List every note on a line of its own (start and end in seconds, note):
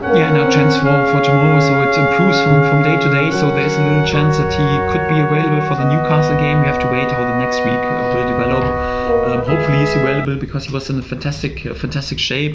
0.00 0.43 A#3
0.00 4.11 C#4
0.00 0.81 A#4
0.00 0.84 F#5
0.43 0.81 C4
0.81 2.46 C#4
0.81 3.28 G#4
0.81 3.30 F5
2.48 3.30 C#3
3.29 5.78 F#3
3.29 5.76 A#4
3.29 4.12 F#5
4.11 9.45 F#4
4.11 5.77 C#5
5.77 9.06 B3
5.77 10.25 B4
5.77 9.46 D#5
9.06 9.47 A#3
9.46 10.25 G#3
9.46 10.25 G#4
9.46 10.25 E5